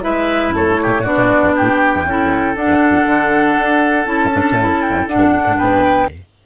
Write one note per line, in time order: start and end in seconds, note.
0.00 0.52 G#3
0.00 1.01 E4
0.00 0.54 B4
0.00 0.53 E5
0.52 1.02 A3
0.52 0.81 A4
0.52 1.04 C#5
0.82 1.01 G4
1.01 2.04 B3
1.01 2.05 D4
1.01 1.52 F#4
1.01 1.54 D5
1.55 2.06 G4
1.55 2.56 G5
2.04 2.54 C#4
2.04 2.56 E4
2.04 5.57 A4
2.55 3.05 D4
2.55 4.04 D4
2.55 4.05 F#5
3.06 3.56 D3
3.57 4.05 D4
4.04 5.06 C#4
4.04 4.29 E4
4.04 4.81 A5
4.31 4.56 D4
4.59 5.09 E4
4.81 5.07 G5
5.07 5.57 D4
5.07 6.08 D4
5.07 5.58 F#5
5.57 6.08 B3
5.57 6.07 B4
5.57 6.08 G5